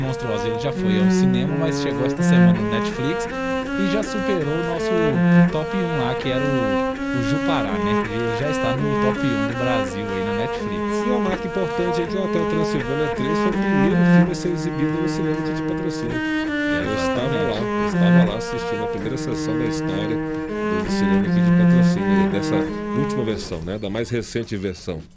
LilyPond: \new Staff \with { instrumentName = "cello" } { \time 4/4 \tempo 4 = 82 ais4 fis4 cis4 f8 gis8 | ais8 c'8 cis'8 c'8 ais8 a8 f8 ais8~ | ais8 c'4 cis'4 gis8 ais8 c'8 | gis8 cis'8 c'8 ais4 gis4 ais8~ |
ais8 gis4 ais8 gis8 g8 f8 dis8~ | dis2 dis'8 d'8 c'8 ais8 | gis8 f8 ais4 dis2 | gis8 g8 f4 g8 dis8 gis4 | }